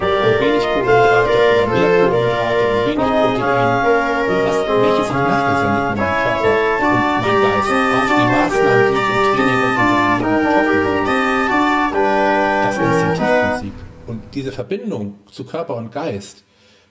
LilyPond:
<<
  \new Staff \with { instrumentName = "clarinet" } { \time 4/4 \tempo 4 = 141 d''4. dis''8 f''4 d''4 | c''4 d''2 dis''4 | f''2 dis''2 | f''2 gis''4 a''4~ |
a''4 ais''4 a''2 | g''4 ais''4 a''2 | g''4. ais''8 a''2 | g''2. fis''4 | }
  \new Staff \with { instrumentName = "viola" } { \time 4/4 ais'2 c''4 ais'4 | a'4 ais'2 gis'4~ | gis'4 ais'2 gis'4~ | gis'2 cis''2 |
d''2 dis''4 d''8 c''8 | ais'4 d''4 dis''4 d''4 | ais'2 dis''4 d''4 | b'2 ais'4 b'4 | }
  \new Staff \with { instrumentName = "trombone" } { \time 4/4 g'4 f'2.~ | f'2. dis'4 | cis'2. c'4 | cis'2 e'2 |
fis'4 g'2 fis'4 | g'2. f'4 | dis'8 d'8 g'2 fis'4 | d'2 cis'4 dis'4 | }
  \new Staff \with { instrumentName = "tuba" } { \time 4/4 g8 a8 ais4 a4 ais4 | f4 ais2 c'4 | cis'4 ais4 fis4 gis4 | cis2 cis'4 a4 |
d'4 g4 c'4 d'4 | g2 c'4 d'4 | dis'4. d'8 c'4 d'4 | g2 e4 b4 | }
>>